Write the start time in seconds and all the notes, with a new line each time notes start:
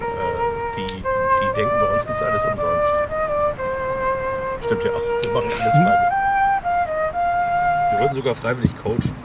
0.00 A#4
1.03 C5
1.53 D5
2.05 D#5
2.57 D5
3.08 D#5
3.28 D5
3.57 C5
4.61 A#4
5.58 F5
6.09 G5
6.63 F5
6.86 D#5
7.12 F5